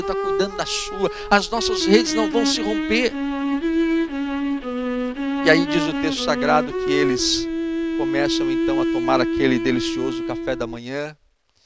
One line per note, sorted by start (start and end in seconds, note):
0.00 0.50 G4
0.50 1.52 G#4
1.56 1.80 F#4
1.80 2.05 E4
2.06 2.31 D#4
2.31 2.53 C#4
2.53 3.05 D#4
3.10 3.61 C#4
3.61 4.08 E4
4.08 4.59 C#4
4.62 5.13 B3
5.15 5.66 C#4
5.66 5.89 D4
5.89 6.14 C#4
6.16 6.68 B3
6.69 7.17 F#4
7.17 10.76 E4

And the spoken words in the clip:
está cuidando da sua. As nossas redes não vão se romper. E aí diz o texto sagrado que eles começam então a tomar aquele delicioso café da manhã.